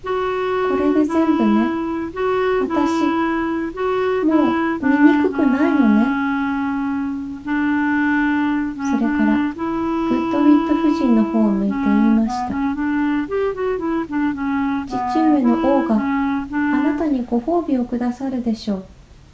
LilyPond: \new Staff \with { instrumentName = "clarinet" } { \time 4/4 \tempo 4 = 113 fis'2 e'2 | fis'4 e'2 fis'4 | e'4 d'4 cis'2~ | cis'2 d'2~ |
d'8 cis'8 d'4 e'2~ | e'2 cis'4 b8 cis'8 | d'4 g'8 fis'8 e'8 d'8 cis'4 | b4 e'4 cis'4 d'4 | }